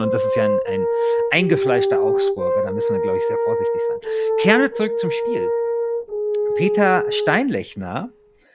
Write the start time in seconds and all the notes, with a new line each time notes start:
0.00 C5
0.65 A#4
1.36 G4
2.37 C5
2.66 A#4
4.03 A4
4.72 A#4
6.08 G#4